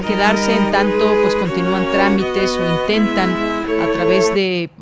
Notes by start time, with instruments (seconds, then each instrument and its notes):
0.00 cello G3, viola D#4, violin A#4 D#5
0.73 cello G#3, violin G#4 B4
1.46 cello A#3, viola C#4, violin F#4 C#5
2.19 viola B3, cello B3, violin D#5
2.90 cello G#3, violin E4 E5
3.67 cello A3, viola A3, violin C#5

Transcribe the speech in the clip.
quedarse en tanto, pues, continúan trámites o intentan a través de